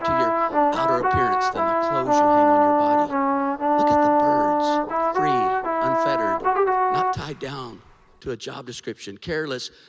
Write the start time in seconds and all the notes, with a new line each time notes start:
0.00 E4
0.51 D4
0.75 E4
1.02 F#4
1.56 E4
2.06 D4
3.08 C#4
3.59 D4
4.90 E4
5.14 F#4
5.64 E4
6.44 F#4
6.55 G4
6.66 F#4